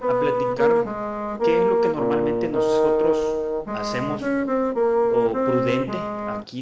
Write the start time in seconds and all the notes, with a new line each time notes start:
0.00 B3
0.57 A#3
0.84 G#3
1.38 A#3
1.96 A#2
2.51 D#3
3.66 G#3
4.19 C#4
4.46 C4
4.74 A#3
5.32 C4
5.86 G#3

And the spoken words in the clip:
platicar qué es lo que normalmente nosotros hacemos o prudente aquí